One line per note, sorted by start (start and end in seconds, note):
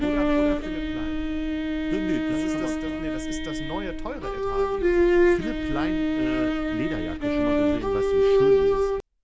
0.00 0.60 D4
0.61 4.21 D#4
4.22 4.82 G4
4.82 5.40 F4
5.40 7.20 D#4
7.20 7.80 D4
7.81 9.00 G4